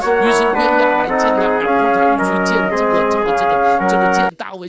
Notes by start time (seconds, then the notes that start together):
0.00 A#3 F#4 C#5 F#5
0.25 E4
0.54 B3 D4 B4
1.07 C4 D#4 A4
1.36 G#4
1.62 C#4 F5
2.17 F#3 A#4 D#5
2.69 G#3 C4 G#4
3.24 C#3 C#4 F5
3.79 F#3 A#4 F#5